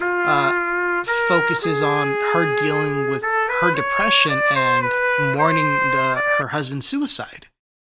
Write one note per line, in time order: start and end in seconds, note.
0.00 1.07 F4
1.07 1.60 A#4
1.62 3.21 G#4
3.21 3.48 A4
3.48 3.74 B4
3.74 4.28 C#5
4.28 4.55 D5
4.55 4.81 C5
4.81 5.35 B4
5.38 6.15 C5
6.15 6.42 D5